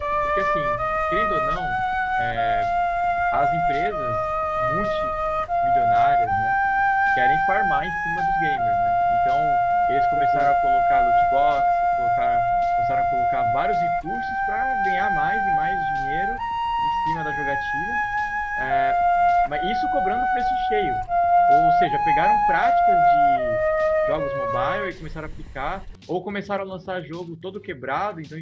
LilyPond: \new Staff \with { instrumentName = "flute" } { \time 4/4 \tempo 4 = 77 d''4 dis''4 fis''4 f''4~ | f''4 dis''2 f''4 | g''2 gis''8 g''8 f''4~ | f''1~ |
f''2 g''2~ | g''4 ais''4 gis''2 | f''4 fis''2 f''4 | gis''4 f''4 dis''4 cis''4 | }